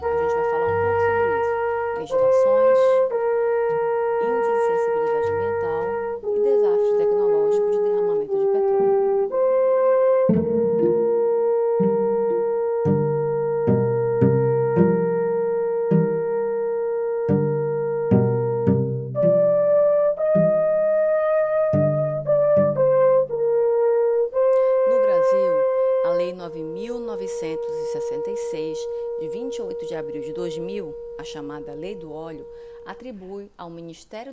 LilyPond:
\new Staff \with { instrumentName = "horn" } { \time 4/4 \tempo 4 = 58 ais'2 c''4 ais'4~ | ais'2 gis'2 | g'4 c''4 ais'2~ | ais'1~ |
ais'2~ ais'8 d''4 dis''8~ | dis''4. d''8 c''8 ais'4 c''8~ | c''4. ais'2~ ais'8~ | ais'1 | }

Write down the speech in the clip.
a gente vai falar um pouco sobre isso: legislações, índice de sensibilidade ambiental e desastre tecnológico de derramamento de petróleo. No Brasil, a Lei 9.966, de 28 de abril de 2000, a chamada Lei do Óleo, atribui ao Ministério